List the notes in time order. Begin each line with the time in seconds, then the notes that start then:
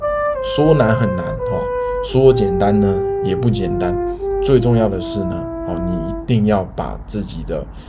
0.00 D5
0.35 C5
1.38 B4
2.09 G4
3.50 F4
4.18 G4
4.57 F4
4.89 E4